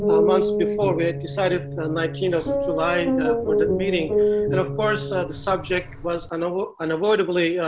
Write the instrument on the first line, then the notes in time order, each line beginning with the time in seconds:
tuba
0.00 G#3
0.81 C#3
2.45 C#4
3.04 C4
3.24 A#3
3.45 G#3
3.67 F#3
4.09 G#3
4.47 C#3